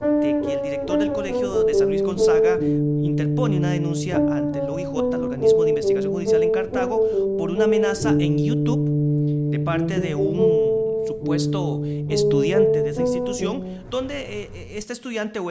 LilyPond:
\new Staff \with { instrumentName = "tuba" } { \time 4/4 \tempo 4 = 139 d'4 cis'4 d'8 cis'8 b8 a8 | g4 a4 d2~ | d4. d'4 cis'4 b8~ | b8 a4 g4 a4 b8 |
a8 g4 a4 d4.~ | d2~ d8 e8 fis8 g8 | a2 d2 | gis4 a4 b4 fis4 | }